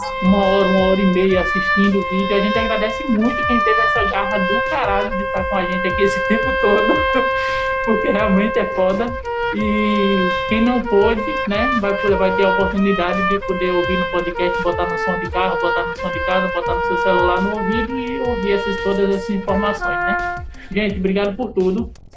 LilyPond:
\new Staff \with { instrumentName = "oboe" } { \time 4/4 \tempo 4 = 94 c''2 d''4 c''4~ | c''4 d''4. c''4 b'8 | c''1~ | c''2~ c''8 ais'8 c''4~ |
c''4 ais'8 c''8 d''8 c''8 ais'4 | dis''8 d''8 c''4. ais'8 a'4 | ais'4 c''4 ais'4. a'8 | ais'2~ ais'8 a'8 f'4 | }